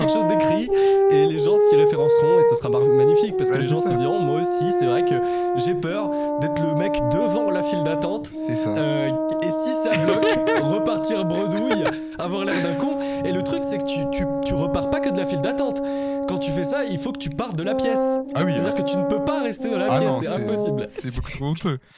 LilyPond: \new Staff \with { instrumentName = "horn" } { \time 4/4 \tempo 4 = 92 dis'4 g'4 gis'4 ais'4 | gis'4 fis'8 f'2~ f'8~ | f'4 d'2.~ | d'8. dis'2.~ dis'16~ |
dis'2~ dis'8. cis'4~ cis'16~ | cis'1~ | cis'2. c'4 | cis'2 c'4 gis4 | }